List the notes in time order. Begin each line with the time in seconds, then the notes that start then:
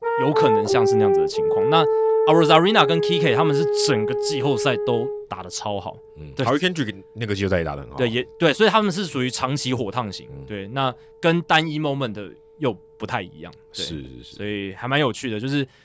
0.02 A#4
0.32 A4
0.66 G4
1.32 A4
2.65 G#4
5.28 A4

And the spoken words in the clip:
有可能像是那样子的情况。那 Arozarena 跟 Kike 他们是整个季后赛都打的超好，嗯，对，Howie Kendrick 那个季后赛也打的很好，对，也对，所以他们是属于长期火烫型，嗯，对，那跟单一 moment 的又不太一样，是是是，所以还蛮有趣的，就是